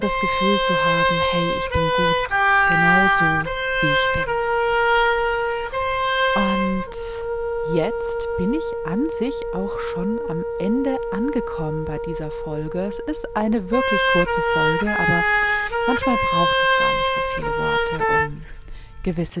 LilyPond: \new Staff \with { instrumentName = "oboe" } { \time 4/4 \tempo 4 = 105 c''2. b'4 | g'2 c''4. ais'8~ | ais'2 c''2 | ais'1~ |
ais'1~ | ais'1 | c''4 ais'4 gis'4. ais'8 | c''2~ c''8 ais'4 a'8 | }